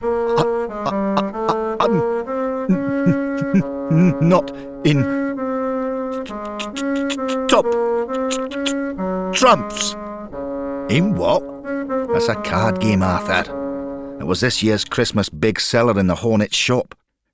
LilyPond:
\new Staff \with { instrumentName = "bassoon" } { \time 4/4 \tempo 4 = 134 ais4. gis8 g4 a4 | ais4 c'4 cis'2 | cis2. cis'4 | c'2 gis4 cis'4 |
c'4 ais4 c'4 cis'4 | fis4 gis2 cis4~ | cis2 cis'8 c'8 ais8 gis8 | fis4 gis4 cis2 | }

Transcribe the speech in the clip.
I, I'm not in top trumps. In what? That's a card game, Arthur. It was this year's Christmas big seller in the Hornet shop.